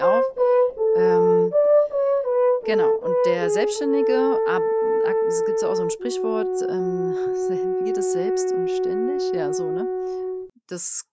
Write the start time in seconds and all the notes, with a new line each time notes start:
0.00 C5
0.36 B4
0.76 A4
1.51 D5
1.90 C#5
2.23 B4
2.63 A4
3.02 B4
3.38 G#4
3.74 A4
5.99 F#4